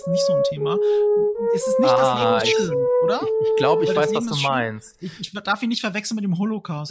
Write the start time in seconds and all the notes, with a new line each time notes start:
0.00 C#5
0.57 G#4
1.34 A#4
1.60 C5
2.16 B4
2.40 A4
2.67 B4
3.19 A4